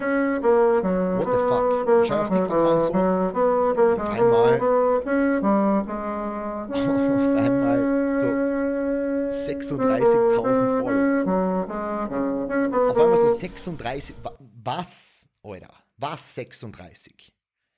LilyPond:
\new Staff \with { instrumentName = "bassoon" } { \time 4/4 \tempo 4 = 144 cis'4 ais4 fis4 b4~ | b8 ais8 gis8 fis8 e4 fis4 | b4 ais8 gis8 ais4 b4 | cis'4 g4 gis2 |
cis'1~ | cis'2.~ cis'8 c'8 | ais4 c'4 cis'4 fis4 | gis4 cis4 cis'8 b8 ais4 | }